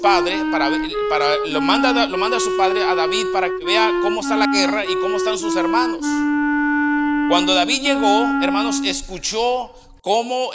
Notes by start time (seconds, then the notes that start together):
0.00 F4
0.28 D#4
0.89 G#4
1.48 C#4
2.10 F#4
3.61 F4
4.19 C#4
4.82 F#4
5.38 E4
5.98 D4
7.79 C#4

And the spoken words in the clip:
padre, para, para, lo, manda, lo manda a su padre, a David, para que vea cómo está la guerra y cómo están sus hermanos. Cuando David llegó, hermanos, escuchó cómo